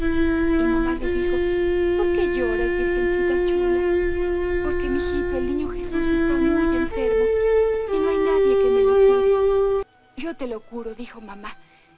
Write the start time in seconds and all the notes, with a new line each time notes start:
0.00 E4
1.02 F4
5.91 E4
6.91 A4
7.87 G4